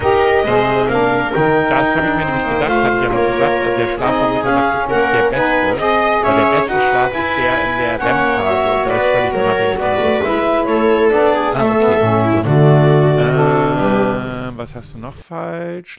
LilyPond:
<<
  \new Staff \with { instrumentName = "clarinet" } { \time 4/4 \tempo 4 = 135 dis''2 f''4 g''4~ | g''2 f''4 cis''4~ | cis''4 dis''4 f''4 fis''4 | gis''4 dis''4 e''4 fis''4 |
gis''2 fis''4 e''4 | d''4 cis''4 d''4 e''4 | cis''4 d''4 e''2 | d''2 a'4 b'4 | }
  \new Staff \with { instrumentName = "viola" } { \time 4/4 ais'4 c''4 ais'2~ | ais'4 c''2 ais'4~ | ais'4 gis'2 ais'4 | b'4 dis''4 cis''4 b'4~ |
b'2 cis''2 | b'4 ais'4 b'2 | a'4. gis'8 a'4. e'8 | fis'2. g'4 | }
  \new Staff \with { instrumentName = "saxophone" } { \time 4/4 g'4 gis'4 d'4 dis'4~ | dis'2 f'2~ | f'4 dis'4 cis'2 | dis'4 gis'2 fis'4 |
e'2 cis'4 fis'4~ | fis'2. e'4~ | e'4 d'4 a8 b8 cis'4 | a2 d'2 | }
  \new Staff \with { instrumentName = "double bass" } { \time 4/4 dis'4 gis4 ais4 dis4 | dis'8 d'8 c'8 ais8 a4 ais4~ | ais4 c'4 cis'4 ais4 | b4 c'4 cis'4 dis'4 |
e'2 ais2 | b4 fis4 b8 a8 gis4 | a4 b4 a4 a,4 | d2. g4 | }
>>